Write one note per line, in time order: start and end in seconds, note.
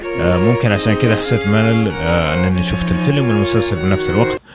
0.00 0.62 A#3
0.00 0.62 F4
0.00 0.66 A#4
0.00 0.65 C#5
0.62 1.25 C4
0.62 1.24 D#4
0.62 1.89 G#4
0.62 1.23 D#5
1.23 2.80 C#4
1.23 1.88 C#4
1.23 1.86 F5
1.88 2.53 A#3
1.88 2.20 A#4
1.88 2.51 F#5
2.20 2.51 C5
2.52 3.14 F3
2.52 4.08 C#5
2.52 3.74 G#5
2.82 3.13 D#4
3.14 3.76 A#3
3.14 3.75 F4
3.74 4.37 D#3
3.74 4.37 F#4
3.74 4.36 F#5
4.08 4.37 C5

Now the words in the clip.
ممكن عشان كذا حسيت بملل آه، انني شفت الفيلم والمسلسل بنفس الوقت